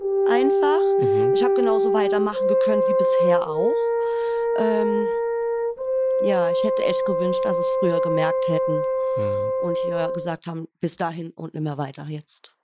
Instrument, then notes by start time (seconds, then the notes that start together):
horn
0.00 G4
2.32 C5
3.46 A#4
5.77 C5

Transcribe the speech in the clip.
Einfach. Mhm. Ich habe genauso weitermachen gekonnt wie bisher auch. Ähm, ja, ich hätte echt gewünscht, dass es früher gemerkt hätten Mhm. und hier gesagt haben, bis dahin und nicht mehr weiter jetzt.